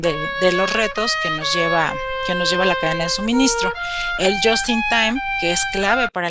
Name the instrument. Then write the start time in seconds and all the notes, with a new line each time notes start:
oboe
0.03 C#5
0.94 D#5
1.41 C#5
1.88 C5
3.32 A#4
3.74 F5
4.21 G5
4.67 G#5
5.15 G5
5.86 F5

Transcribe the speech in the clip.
de, de los retos que nos lleva que nos lleva a la cadena de suministro. El just in time, que es clave para